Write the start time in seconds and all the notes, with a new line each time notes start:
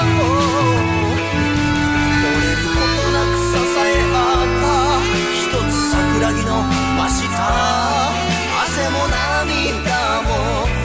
0.00 E4
1.30 D4
2.59 E4
3.01 F4
5.58 D4
6.45 C4
7.27 A#3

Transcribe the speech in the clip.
折れることなく支え合った一つ桜木の真下。汗も涙も